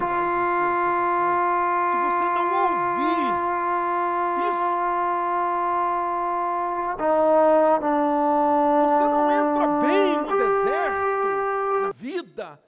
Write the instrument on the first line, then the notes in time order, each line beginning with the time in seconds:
trombone
0.00 F4
6.99 D#4
7.80 D4
10.29 G4